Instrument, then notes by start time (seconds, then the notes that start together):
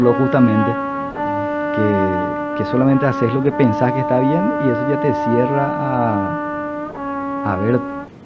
trombone
0.01 C#4
1.14 D4
2.89 C#4
3.47 D4
6.95 C#4